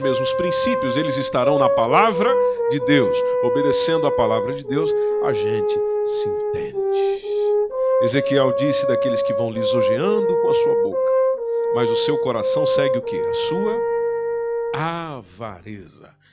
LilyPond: \new Staff \with { instrumentName = "horn" } { \time 4/4 \tempo 4 = 129 c''2. cis''4 | ais'8 b'4 ais'8 b'2~ | b'2 gis'2~ | gis'2~ gis'8 g'4 gis'8~ |
gis'8 c''4 cis''2~ cis''8~ | cis''8 c''4 ais'2 c''8~ | c''8 ais'2 c''4. | ais'1 | }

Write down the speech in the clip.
mesmos princípios, eles estarão na palavra de Deus. Obedecendo a palavra de Deus, a gente se entende. Ezequiel disse daqueles que vão lisonjeando com a sua boca, mas o seu coração segue o que? A sua avareza.